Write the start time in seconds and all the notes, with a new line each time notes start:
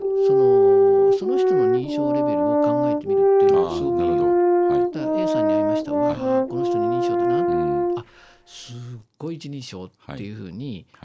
0.00 G4
1.20 F#4
1.82 D4
3.04 G4
3.70 F4
4.92 D#4
5.85 D4
6.17 C4
6.48 F4